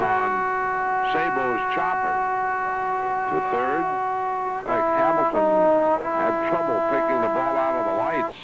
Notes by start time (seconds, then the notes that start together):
0.00 F#4
4.67 E4
5.33 D#4
6.00 E4